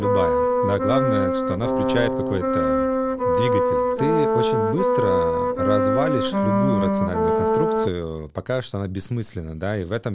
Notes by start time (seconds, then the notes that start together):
0.00 B3
0.78 C4
1.60 C3
2.39 C4
3.17 B3
3.97 A3
4.75 B3
5.55 C4
6.31 G3
7.12 A3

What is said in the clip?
любая, да, главное, что она включает какой-то двигатель. Ты очень быстро развалишь любую рациональную конструкцию, пока что она бессмысленна, да, и в этом